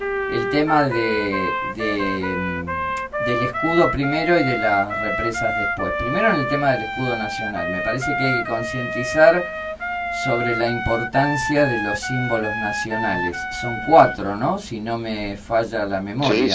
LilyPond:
\new Staff \with { instrumentName = "trumpet" } { \time 4/4 \tempo 4 = 135 g'4. a'8 b'4 c''4 | d''8 c''8 b'4 c''4 d''4 | e''4 f''2 e''4 | f''4 d''2 g''4~ |
g''4 dis''4 f''4 dis''4~ | dis''2 f''2 | fis''4 a''4 gis''4 fis''4 | gis''4 a''4 fis''2 | }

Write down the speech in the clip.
el tema de, de mm, del escudo primero y de las represas después. Primero en el tema del escudo nacional. Me parece que hay que concientizar sobre la importancia de los símbolos nacionales. Son cuatro, ¿no? Si no me falla la memoria.